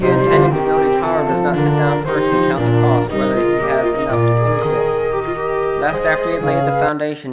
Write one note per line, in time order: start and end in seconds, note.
0.00 0.26 C3
0.00 0.50 G3
0.00 0.25 D#4
0.00 0.51 C5
0.25 0.51 D3
0.25 0.51 F4
0.50 1.28 D#3
0.50 1.53 C4
0.50 1.02 G4
1.02 2.04 F4
1.02 1.53 A4
1.30 1.55 F3
1.54 2.05 D3
1.54 2.05 D4
1.54 2.04 A#4
2.04 2.30 D#3
2.04 2.56 D#4
2.04 2.57 G4
2.04 2.55 C5
2.30 2.55 F3
2.56 3.07 A#2
2.56 3.07 D4
2.56 3.08 F4
2.56 3.08 A#4
3.08 3.34 G3
3.08 3.34 D#4
3.08 5.91 A#4
3.08 4.11 D#5
3.34 3.60 G#3
3.34 3.60 F4
3.60 4.10 A#3
3.60 3.82 G4
3.82 3.95 F4
3.95 4.08 D#4
4.10 4.61 A#2
4.10 4.35 F4
4.10 4.61 D5
4.36 5.12 G#4
4.61 5.91 D#3
4.61 6.40 D#5
5.12 5.25 G4
5.26 5.35 F4
5.35 5.87 G4
5.88 6.40 G#3
5.88 6.89 G#4
5.88 6.42 C5
6.40 6.89 C#3
6.40 6.66 C#5
6.40 6.89 F5
6.66 6.89 B4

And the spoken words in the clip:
you intending to build a tower does not sit down first and count the cost, whether he has enough to finish it? Lest after he had laid the foundation